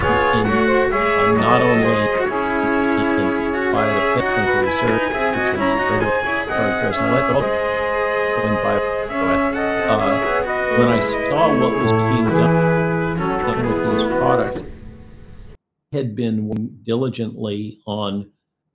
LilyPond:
<<
  \new Staff \with { instrumentName = "trumpet" } { \time 4/4 \tempo 4 = 132 cis''4 fis''4 e''4 dis''4~ | dis''4 cis''2.~ | cis''16 e''4 fis''4 gis''4.~ gis''16~ | gis''16 ais''4 gis''4 fis''4 e''8.~ |
e''16 dis''2.~ dis''8. | e''4 fis''4 e''4 dis''4 | e''8 dis''8 cis''2 b'4~ | b'4 a'4 gis'4 fis'4 | }
  \new Staff \with { instrumentName = "saxophone" } { \time 4/4 gis'4 cis''8 c''8 cis''2 | c''4 gis'2.~ | gis'16 cis''4. b'4. e''8 dis''16~ | dis''16 cis''4 c''8 cis''8 dis''4 cis''8.~ |
cis''16 c''2.~ c''8. | cis''4 dis''4 cis''4 b'4~ | b'4. a'16 gis'16 a'4 gis'4~ | gis'4 fis'4 e'2 | }
  \new Staff \with { instrumentName = "cello" } { \time 4/4 f'4 fis'4 gis'4 a'4 | gis'8. fis'16 e'2~ e'8. fis'16~ | fis'16 gis'4 fis'4 e'8 dis'8 gis'8 fis'16~ | fis'16 e'8 fis'8 gis'2~ gis'8.~ |
gis'1~ | gis'4 a'4 gis'4 fis'4 | e'1~ | e'4 cis'8 b16 a16 b2 | }
  \new Staff \with { instrumentName = "double bass" } { \time 4/4 b4 a4 gis4 fis4 | gis4 cis'2.~ | cis'4~ cis'16 dis'4 e'4 c'8.~ | c'16 cis'8 dis'4 e'8 c'4 cis'8.~ |
cis'16 gis2.~ gis8. | cis'4. c'8 cis'8 b4 a8 | gis4 a4 a,4 e4~ | e4 fis4 gis8 a8 b4 | }
>>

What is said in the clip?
in uh, not only in biodefense, clinical research, and regulatory affairs and all that, but also in bioethics. Uh, when I saw what was being done with these products, had been diligently on